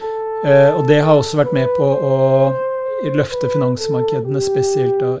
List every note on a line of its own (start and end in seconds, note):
0.00 1.41 A4
1.42 1.89 B4
1.89 3.29 C5
3.29 3.76 B4
3.77 4.24 A4
4.24 5.18 G4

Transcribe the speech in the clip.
Eh, og det har også vært med på å løfte finansmarkedene, spesielt da